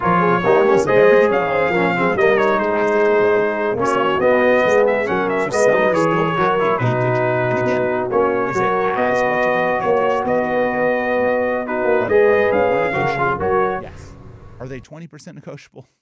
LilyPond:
<<
  \new Staff \with { instrumentName = "trumpet" } { \time 4/4 \tempo 4 = 139 cis''2 dis''4 f''4~ | f''4 dis''8 cis''8 c''2~ | c''8. cis''4 dis''4. e''8 fis''16~ | fis''16 e''8 dis''4 cis''2 b'16~ |
b'2~ b'8. cis''4~ cis''16~ | cis''8. dis''2 cis''4 dis''16~ | dis''2. b'4 | dis''4 f''2 cis''4 | }
  \new Staff \with { instrumentName = "horn" } { \time 4/4 ais'8 gis'8 g'4 c''4 cis''8 c''8 | ais'8 gis'8 ais'4 gis'2~ | gis'8. fis'2 gis'4 ais'16~ | ais'8. b'4. ais'16 gis'16 ais'4 fis'16~ |
fis'2.~ fis'8. ais'16~ | ais'8. b'2 cis''4 b'16~ | b'2. fis'4 | b'2 ais'8 gis'8 ais'4 | }
  \new Staff \with { instrumentName = "trombone" } { \time 4/4 f'4 dis'8 cis'8 gis'2 | cis'8 c'8 ais8 dis'2~ dis'8~ | dis'8. cis'4 b2 cis'16~ | cis'8. b8 dis'8 gis'4 fis'8 e'8 dis'16~ |
dis'2~ dis'8. cis'4 fis'16~ | fis'1~ | fis'2. dis'4 | gis'2 fis'8 f'8 fis'4 | }
  \new Staff \with { instrumentName = "tuba" } { \time 4/4 f4 ais4 gis4 cis'4 | f4 g4 gis2~ | gis8. ais4 b4 gis4 fis16~ | fis8. gis8 fis8 e4 fis4 b,16~ |
b,4.~ b,16 b4 ais4 fis16~ | fis8. b2 ais4 b16~ | b2.~ b8 ais8 | gis4 cis'4 cis4 fis4 | }
>>